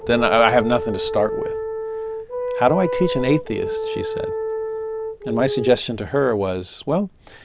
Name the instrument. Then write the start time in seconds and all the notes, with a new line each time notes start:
horn
0.00 A4
2.29 B4
3.45 A4
5.20 G#4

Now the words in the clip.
Then I have nothing to start with. How do I teach an atheist? She said. And my suggestion to her was, well,